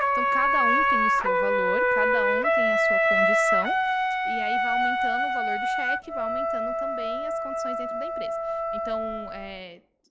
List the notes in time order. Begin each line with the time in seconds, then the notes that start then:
0.00 C#5
1.24 B4
2.43 E5
3.64 F#5
6.02 E5